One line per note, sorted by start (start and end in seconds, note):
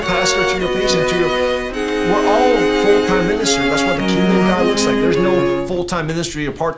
0.00 0.60 A#3
0.00 1.71 F#4
0.00 0.57 C#5
0.00 0.59 F#5
0.59 1.69 B3
0.59 1.73 B4
0.59 1.72 D#5
1.69 3.39 C4
1.69 3.39 D#4
1.69 3.99 G#4
1.69 3.43 F#5
3.39 4.24 C#4
3.39 3.98 C#4
3.39 3.98 F5
3.98 4.54 F#3
3.98 4.56 A#4
3.98 5.11 D#5
4.27 4.39 C4
4.39 4.54 A#3
4.54 5.10 G#3
4.54 5.12 C4
4.54 5.70 G#4
5.14 5.71 C#3
5.14 5.70 F4
5.14 5.70 C#5